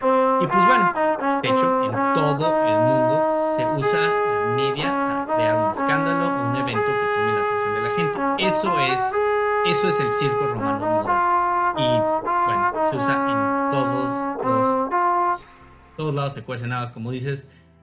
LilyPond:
\new Staff \with { instrumentName = "trombone" } { \time 4/4 \tempo 4 = 125 c'4 f'4 dis'8 cis'8 c'4 | cis'4 dis'2. | gis'2 cis'4 dis'4 | cis'2 gis'2~ |
gis'4 cis'8 dis'8 f'8 fis'8 gis'4~ | gis'2 cis'8 dis'8 f'4~ | f'8 dis'4 f'4 dis'8 cis'4~ | cis'2 c'4 f'4 | }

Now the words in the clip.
Y pues bueno, de hecho, en todo el mundo se usa la media para crear un escándalo o un evento que tome la atención de la gente. Eso es, eso es el circo romano moderno. Y bueno, se usa en todos los países. todos lados se cuece nada, como dices.